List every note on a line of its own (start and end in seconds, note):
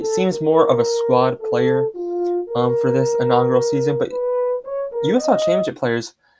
0.00 0.27 A4
0.30 1.38 A#4
1.39 1.93 A4
1.94 2.47 F4
2.47 4.09 A#4
4.09 4.63 B4
4.64 4.91 C#5
4.92 5.17 A#4
5.17 5.69 D#5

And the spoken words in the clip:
It seems more of a squad player um, for this inaugural season, but USL Championship players,